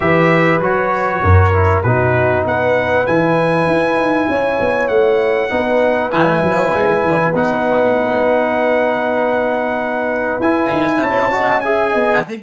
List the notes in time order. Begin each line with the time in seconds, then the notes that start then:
0.00 E3 G4 B4 E5
0.59 F#3 F#4 C#5
1.22 F#2 A#4
1.53 E4
1.82 B2 D#4 F#4 B4
2.45 B3 B4 F#5
3.06 E3 E4 G#5
3.67 E4
3.97 D#4
4.28 C#4 C#5
4.60 B3
4.88 A3 F#5
5.50 B3 D#4 B4
6.11 E3 E4 G#5
6.43 F#3
6.74 G#3
7.03 E3
7.34 B3 D#4 F#5
10.39 E4 G#5
10.71 D#4
11.01 C#4 C#5 A5
11.31 F#4 D#5
11.60 G#4 E5 G#5
11.91 B3 D#5